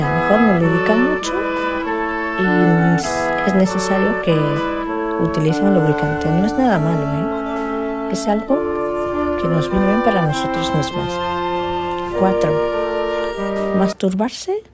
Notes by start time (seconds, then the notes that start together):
0.00 E3 B3 G#4 E5
0.60 F#3 F#4 A4 D5
1.20 G#3 E4 B4
1.82 A3 A4 C#5
2.42 D3 D4 F#5
2.72 C#4
3.01 E3 B3 G#4 E5
3.61 F#3 F#4 A4 D5
4.26 G#3 E4 B4
4.85 A3 A4 C#5
5.44 D3 D4 F#5
6.68 A3 C#4 E5
8.46 D3 F4 D5
9.11 D4
9.40 C4
9.68 B3 D5 G5
10.28 C4 E4 C5
10.91 F3 F4 A5
12.11 A#3 A#4 D5
12.70 A3
13.33 G3 G4 D#5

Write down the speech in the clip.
a lo mejor no lubrican mucho y es necesario que utilicen lubricante. No es nada malo, ¿eh? Es algo que nos viene bien para nosotras mismas. 4. Masturbarse